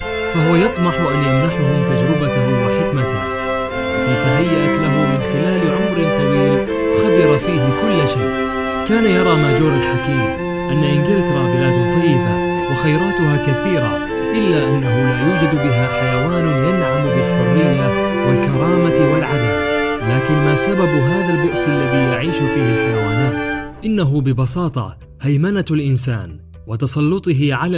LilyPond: <<
  \new Staff \with { instrumentName = "violin" } { \time 4/4 \tempo 4 = 81 f''4 e''4 d''2 | e''4 f''4 e''4 d''4~ | d''4 c''4 d''4 e''4 | f''4 g''4 a''2~ |
a''1 | g''4 f''4 e''4 d''4~ | d''4 c''4 f''4 g''4 | a''4 g''4 a''8 g''8 f''8 g''8 | }
  \new Staff \with { instrumentName = "violin" } { \time 4/4 c''2. b'4 | c''1 | b'4 a'4 g'2 | a'4 ais'8 c''2~ c''8~ |
c''2 d''4 a'4 | b'8 cis''8 d''4 c''2 | b'4 g'4 d''4 c''4~ | c''4 d''4 a'2 | }
  \new Staff \with { instrumentName = "viola" } { \time 4/4 a'4 g'4 a'4 g'4~ | g'4 c'8 d'8 e'8 c'8 a'4 | g'4 e'4 d'4 c'4~ | c'8 f'4 e'8 f'2~ |
f'2. e'4 | d'4 g'2 a'4 | g'8 f'8 e'4 a'4 g'4 | f'2 e'4 d'4 | }
  \new Staff \with { instrumentName = "cello" } { \time 4/4 a8 b8 c'4 f4 g4 | c'4 a4 g4 fis4 | g4 a4 b4 c'4 | a4 c'4 f2~ |
f4 f'4 d'4 c'4 | b2 c'4 f4 | g4 c4 d'4 e'4 | f'4 b4 cis'4 d'4 | }
>>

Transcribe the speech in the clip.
فهو يطمح أن يمنحهم تجربته وحكمته. التي تهيأت له من خلال عمر طويل خبر فيه كل شيء. كان يرى ماجور الحكيم أن إنجلترا بلاد طيبة وخيراتها كثيرة إلا أنه لا يوجد بها حيوان ينعم بالحرية والكرامة والعدالة. لكن ما سبب هذا البؤس الذي يعيش فيه الحيوانات؟ إنه ببساطة هيمنة الإنسان وتسلطه على